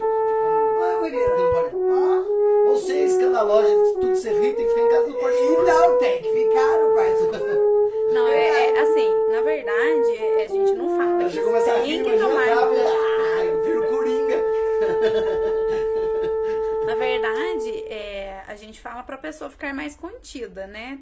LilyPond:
\new Staff \with { instrumentName = "horn" } { \time 4/4 \tempo 4 = 106 a'2 b'4 fis'4 | gis'4 fis'4 gis'4 fis'8 gis'8 | ais'4 b'2 a'4~ | a'4 gis'4 a'2~ |
a'4 ais'4 a'8 g'8 f'4 | ais'4 a'2.~ | a'1~ | a'1 | }